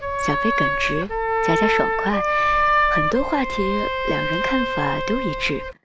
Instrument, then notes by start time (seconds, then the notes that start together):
oboe
0.00 C#5
1.09 A4
2.11 D5
3.13 C5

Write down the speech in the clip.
小飞耿直，佳佳爽快，很多话题两人看法都一致，